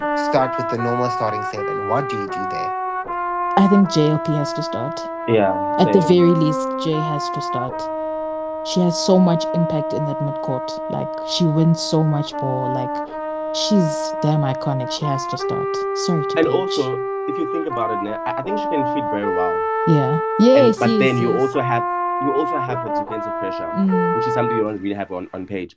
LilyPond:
\new Staff \with { instrumentName = "trombone" } { \time 4/4 \tempo 4 = 78 d'8 e'8 fis'4 g'4 fis'4 | f'4 e'2 d'4 | c'4 f'4 dis'2~ | dis'1 |
d'4 dis'2~ dis'8 f'8 | g'2. f'8 e'8 | d'4 a'2 g'4 | f'4. e'16 d'16 e'4 a'4 | }